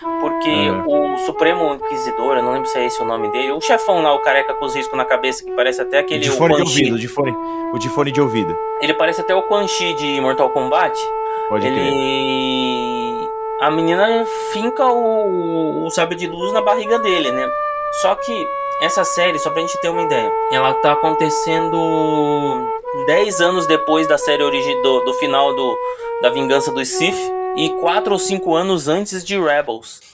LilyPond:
\new Staff \with { instrumentName = "saxophone" } { \time 4/4 \tempo 4 = 67 e'4 fis'8 gis'8 a'4. gis'8 | a'2 fis'2 | e'4 a'2.~ | a'1~ |
a'2~ a'16 b'8 cis''8 d''8.~ | d''16 cis''2 a'4.~ a'16~ | a'4. b'8 cis''4 b'4~ | b'4 ais'4 fis'2 | }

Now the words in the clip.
Porque Uhum. o Supremo Inquisidor, eu não lembro se é esse o nome dele, o chefão lá, o careca com os riscos na cabeça, que parece até aquele de o fone de ouvido, de fone, o de fone de ouvido. Ele parece até o Quan Chi de Mortal Kombat. Pode crer. ele. A menina finca o, o sabre de luz na barriga dele, né? Só que essa série, só pra gente ter uma ideia, ela tá acontecendo 10 anos depois da série origi do, do final do, da Vingança dos Sith e 4 ou 5 anos antes de Rebels.